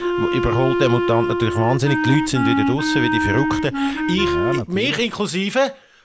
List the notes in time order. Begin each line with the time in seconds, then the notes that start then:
0.00 F4
1.82 D#4
2.31 C#4
2.75 D#4
3.70 C#4
3.93 D#4
4.15 F4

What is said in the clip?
überholt der Mutant natürlich wahnsinnig. Die Leute sind wieder draußen wie die Verrückten. Ich, Ja, mich inklusive,